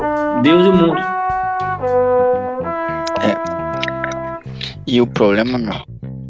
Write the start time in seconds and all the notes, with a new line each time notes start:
0.00 D4
0.45 E4
0.91 F#4
1.79 B3
2.63 E4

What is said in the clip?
Deus e o mundo. É. E o problema, meu,